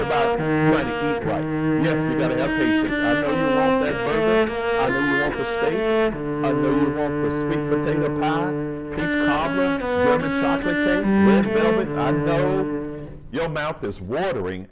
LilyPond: \new Staff \with { instrumentName = "cello" } { \time 4/4 \tempo 4 = 147 ais4 dis4 ais4 dis4~ | dis2 dis'4 d'4 | c'4. ais8 a4 ais4 | f'4 ais4 a4 d4~ |
d1~ | d2 d'4 cis'4 | b4 cis'4 d'4 g4 | a4 d2. | }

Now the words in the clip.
about trying to eat right? Yes, you got to have patience. I know you want that burger. I know you want the steak. I know you want the sweet potato pie, peach cobbler, German chocolate cake, red velvet. I know your mouth is watering